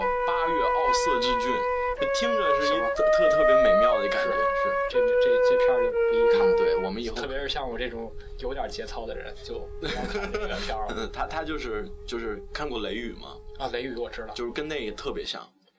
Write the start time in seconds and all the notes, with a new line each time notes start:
0.00 B4
1.97 C#5
2.95 D#5
3.92 C#5
4.92 B4
5.91 A#4
6.89 G#4